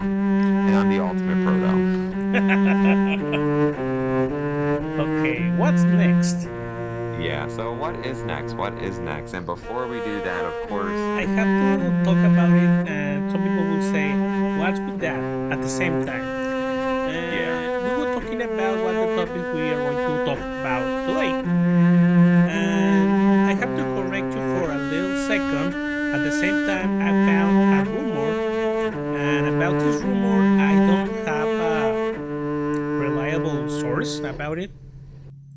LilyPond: \new Staff \with { instrumentName = "cello" } { \time 4/4 \tempo 4 = 56 g4 fis4 g4 d8 c8 | d8 dis8 f4 ais,2~ | ais,4 ais4 gis8 g8 f4 | g2 c4 c'4 |
b4 a4 b4 c'4 | f4 g4 c4 cis'4 | d'4 g4 a4 d4 | g4 a4 d2 | }